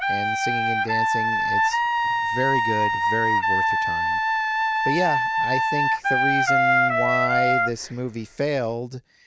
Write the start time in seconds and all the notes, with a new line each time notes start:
0.00 G5
0.88 A5
1.71 A#5
3.41 A5
6.04 G5
6.46 F5
6.90 E5
7.28 F5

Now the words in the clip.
and singing and dancing, it's very good, very worth your time. But yeah, I think the reason why this movie failed